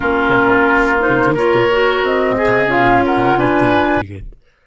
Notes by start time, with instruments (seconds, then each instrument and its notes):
0.00 bassoon A#3, clarinet C#4, oboe F4, flute A#4
0.99 clarinet D#4, flute C5
1.33 clarinet F4, oboe A#4, flute C#5
1.71 clarinet F#4
2.02 bassoon C4, flute D#5
2.36 clarinet G#4, oboe G#4
2.66 bassoon C#4, clarinet F4, flute F5
3.05 oboe A#4, flute F#5
3.36 bassoon D4, oboe B4, flute G#5